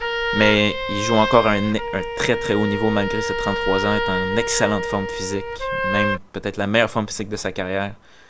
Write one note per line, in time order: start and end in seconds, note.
0.00 0.57 A#4
0.57 1.75 C5
1.76 5.59 A#4
5.59 6.18 C5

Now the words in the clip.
mais il joue encore un, un très très haut niveau malgré ses 33 ans, est en excellente forme physique, même peut-être la meilleure forme physique de sa carrière.